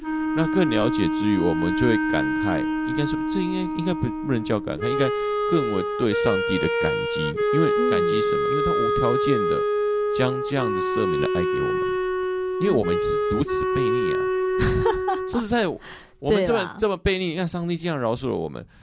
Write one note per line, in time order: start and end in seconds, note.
0.00 4.78 D#4
4.78 6.06 G#4
6.09 7.34 A#4
7.34 10.53 G#4
10.55 12.79 F#4
12.79 13.43 G#4
13.45 15.36 F#4